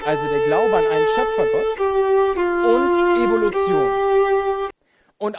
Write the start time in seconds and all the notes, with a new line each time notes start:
0.00 A4
1.77 G4
2.36 F4
3.52 G4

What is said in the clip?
also der Glaube an einen Schöpfergott, und Evolution. Und